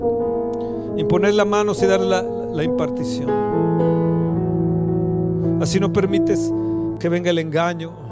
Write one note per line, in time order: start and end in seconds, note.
0.00 0.87 A#3
0.88 1.75 G#3
1.77 2.63 A#3
2.63 3.50 B3
3.50 6.09 E3
6.09 6.96 E4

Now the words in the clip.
Imponer la mano y dar la, la impartición. Así no permites que venga el engaño,